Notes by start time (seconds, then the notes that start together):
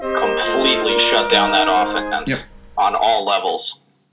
0.00 C4 G4 C5 D#5
0.20 A#3
0.41 A3 F4
0.84 A#3 A#4 D5
1.11 G#3
1.29 G3 D#4 D#5
1.51 D#3
1.74 G#3 C5
1.94 G#4